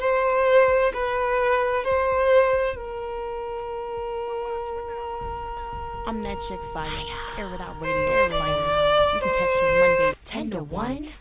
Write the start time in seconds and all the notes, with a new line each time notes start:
0.00 C5
0.93 B4
1.84 C5
2.76 A#4
7.83 C5
8.31 D5
9.21 C5